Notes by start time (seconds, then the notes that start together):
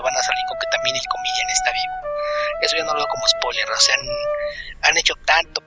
0.00 F#5
0.50 E5
1.03 F#5
2.03 D5
2.52 E5
3.53 C#5
4.05 D5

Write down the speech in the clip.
van a salir con que también el comedian está vivo. Eso yo no lo veo como spoiler. O sea, han, hecho tanto